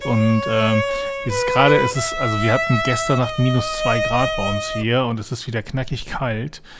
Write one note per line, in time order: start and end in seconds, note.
0.01 1.28 C#5
1.28 1.93 B4
1.95 3.22 E5
3.22 4.83 D#5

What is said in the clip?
Und ähm, es ist gerade, es ist, also wir hatten gestern Nacht minus zwei Grad bei uns hier und es ist wieder knackig kalt,